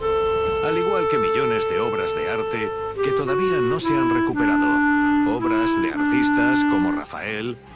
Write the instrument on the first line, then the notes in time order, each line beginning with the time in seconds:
clarinet
0.00 A4
2.96 G4
3.24 F#4
3.81 E4
4.32 D4
5.37 E4
5.93 D4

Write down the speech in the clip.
Al igual que millones de obras de arte que todavía no se han recuperado. Obras de artistas como Rafael,